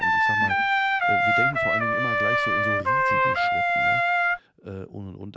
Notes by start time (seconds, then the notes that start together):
0.00 A5
0.49 G5
1.00 F5
1.54 E5
1.80 D5
2.85 C5
3.34 F5